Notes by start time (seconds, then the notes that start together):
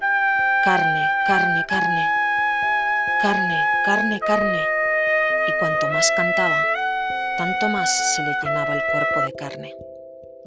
0.00 G5
1.67 G#5
4.21 D#5
5.90 E5
6.75 F#5
8.44 E5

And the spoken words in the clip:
Carne, carne, carne. Carne, carne, carne. Y cuanto más cantaba, tanto más se le llenaba el cuerpo de carne.